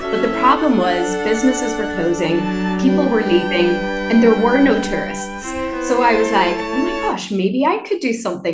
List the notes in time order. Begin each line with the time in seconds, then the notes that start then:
0.00 C#4 F#4 A4 E5
0.30 E4
0.56 D4 F#5
2.29 F#3 A5
2.86 G3 B4 G5
5.41 C4 E4 C5
5.71 B3
5.99 A3 A5
6.56 C#5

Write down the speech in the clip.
But the problem was businesses were closing, people mm. were leaving, and there were no tourists. So I was like, oh my gosh, maybe I could do something.